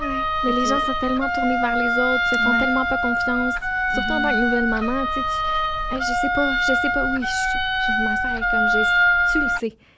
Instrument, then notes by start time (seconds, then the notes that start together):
oboe
0.00 D#5
1.20 F5
3.61 F#5
4.81 D#5
5.98 F5
7.21 F#5
8.41 F5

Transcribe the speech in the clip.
Ouais. Mais les que- gens sont tellement tournés vers les autres, se font Ouais. tellement pas confiance. Surtout en Mhm. tant que nouvelle maman, tu sais, tu- Hey, je sais pas, je sais pas, oui, je, je, ma soeur est comme, je, tu le sais.